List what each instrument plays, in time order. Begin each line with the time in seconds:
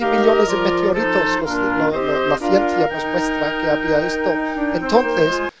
0.00 bassoon D#3, clarinet G4, oboe A#4, flute F5
0.24 flute D#5
0.46 bassoon F3, clarinet F4, flute D5
0.93 clarinet D#4, oboe A4, flute C5
1.43 bassoon A#2, clarinet D4, oboe F4, flute A#4
1.90 bassoon C4, clarinet G4, oboe C5, flute D#5
2.39 bassoon D4, clarinet F4, oboe A#4, flute F5
2.88 bassoon D#4, clarinet D#4, flute G5
3.83 bassoon D#3
4.33 bassoon D#4
4.55 bassoon D4
4.80 bassoon C4, oboe C5
5.02 bassoon A#3
5.23 bassoon G#3, clarinet F4
5.30 flute G#5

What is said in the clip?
y millones de meteoritos. La ciencia nos muestra que había esto. Entonces,